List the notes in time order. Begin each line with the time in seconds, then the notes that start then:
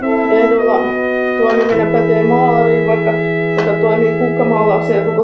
0.00 C4 E4 A4 E5
0.57 B3 F#4 B4 D#5
1.69 E3 G#4 E5